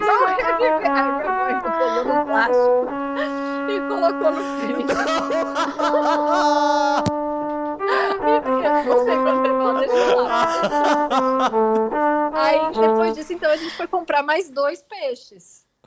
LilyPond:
\new Staff \with { instrumentName = "trombone" } { \time 4/4 \tempo 4 = 146 gis'8 fis'8 e'8 dis'8 cis'4 fis'4 | e'4 d'8 cis'8 b4 cis'4~ | cis'1~ | cis'2 d'2~ |
d'2. g'4 | d'8 c'8 d'8 b8 c'2 | b4 e'4 d'4 c'4 | a4 d'4 dis'4 a4 | }